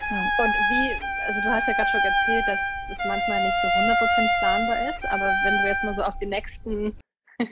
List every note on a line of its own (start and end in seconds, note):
0.00 1.00 G#5
1.01 2.98 G5
2.98 4.98 F5
5.01 6.01 G5